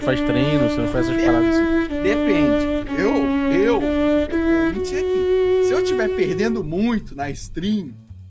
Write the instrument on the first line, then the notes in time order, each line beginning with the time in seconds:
viola
0.00 D4
0.95 E4
1.89 D4
2.87 C#4
3.80 D4
4.31 E4
4.74 F#4